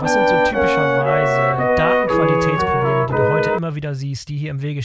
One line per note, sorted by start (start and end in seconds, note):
0.00 0.51 B3
0.00 0.51 D4
0.00 0.52 B4
0.00 0.53 G5
0.51 1.56 A#3
0.51 1.03 C#4
0.51 1.55 C#5
0.51 1.04 F#5
1.04 2.07 F#4
1.04 1.56 E5
1.56 2.08 B3
1.56 2.57 B4
1.56 2.07 D#5
2.07 2.56 E3
2.07 2.57 G#4
2.07 3.09 C#5
2.56 3.07 F#3
2.56 2.83 F#4
2.56 3.09 A#4
2.83 3.08 E4
3.10 3.58 G#3
3.10 3.58 D#4
3.10 3.35 B4
3.10 3.58 B4
3.35 3.58 A#4